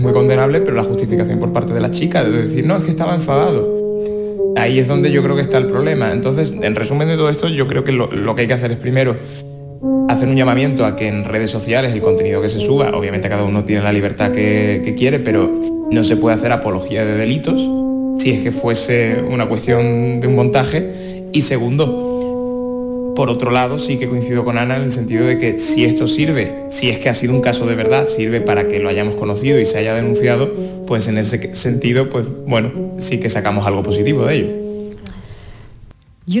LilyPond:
\new Staff \with { instrumentName = "tuba" } { \time 4/4 \tempo 4 = 55 gis8 g8 f4 dis4 gis4 | g8 f8 g4 gis4 cis4~ | cis4 c'4 cis'4 a8 gis8 | fis4 b4 e'8 dis'8 cis'4 |
c'4 cis'8 b8 ais8 gis8 fis4 | b2. e'8 dis'8 | cis'4 b8 a8 gis4 a8 gis8 | fis4 cis4 fis4 gis4 | }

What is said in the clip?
muy condenable, pero la justificación por parte de la chica, de decir, no, es que estaba enfadado. Ahí es donde yo creo que está el problema. Entonces, en resumen de todo esto, yo creo que lo, que hay que hacer es primero hacer un llamamiento a que en redes sociales el contenido que se suba, obviamente cada uno tiene la libertad que, quiere, pero no se puede hacer apología de delitos si es que fuese una cuestión de un montaje. Y segundo, por otro lado, sí que coincido con Ana en el sentido de que si esto sirve, si es que ha sido un caso de verdad, sirve para que lo hayamos conocido y se haya denunciado, pues en ese sentido, pues bueno, sí que sacamos algo positivo de ello. Yo